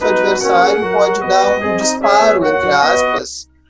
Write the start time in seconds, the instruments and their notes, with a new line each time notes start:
0.00 tuba B3, trombone D#4, horn F#4, trumpet B4
0.40 tuba A#3, trombone C#4, trumpet F#5
0.62 horn G#4
0.81 tuba F#3, trombone F#4, horn A#4
1.20 tuba B3, horn B4, trumpet D#5
1.61 tuba C4, trombone G#4, horn D#5
1.80 trombone D#4
2.00 tuba C#4, trombone G#4, horn C#5, trumpet E5
2.19 tuba B3
2.41 tuba A#3, trombone F#4, trumpet F#5
2.63 tuba F#3
2.81 tuba B3, horn B4, trumpet D#5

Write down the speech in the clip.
do adversário pode dar um disparo, entre aspas,